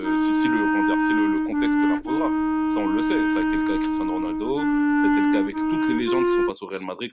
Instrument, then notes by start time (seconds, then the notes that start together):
clarinet
0.00 D#4
1.49 D4
2.05 D#4
4.53 D4
5.50 D#4
6.02 F4